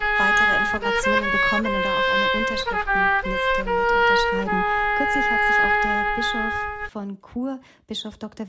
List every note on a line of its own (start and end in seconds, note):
0.00 0.79 G#4
0.82 1.02 A#4
1.02 1.21 C5
1.21 1.62 C#5
1.63 2.65 C5
2.66 2.73 A#4
2.73 2.83 G#4
2.86 3.23 G4
3.23 3.63 C5
3.66 4.46 A#4
4.46 6.89 G#4